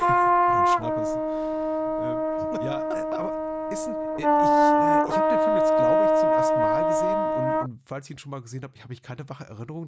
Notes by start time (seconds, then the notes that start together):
0.00 F4
0.81 D#4
4.22 D4
5.10 D#4